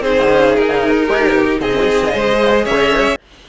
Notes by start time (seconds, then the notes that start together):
0.00 C4 D#4 G#4 C5
0.30 C#4
0.55 D#4 A#4
1.06 G4
1.61 C4 G#4 D#5
2.12 G#3 G#4 C5
2.64 C#4 C#5 E5